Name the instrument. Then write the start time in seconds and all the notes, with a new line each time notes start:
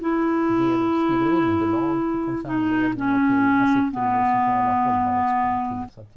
clarinet
0.00 E4
2.45 D#4
2.96 C#4
3.91 B3